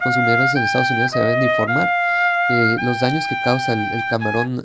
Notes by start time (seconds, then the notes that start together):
0.00 F5
0.55 G5
1.11 D#5
1.67 F5
2.77 G5
4.19 G#5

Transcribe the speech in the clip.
consumidores en Estados Unidos se deben de informar que los daños que causa el, camarón